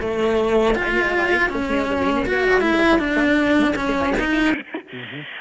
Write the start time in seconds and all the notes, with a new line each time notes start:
0.00 A3
0.74 F4
1.49 C#4
2.26 F#4
2.61 E4
2.98 D4
3.75 C#4
4.18 D#4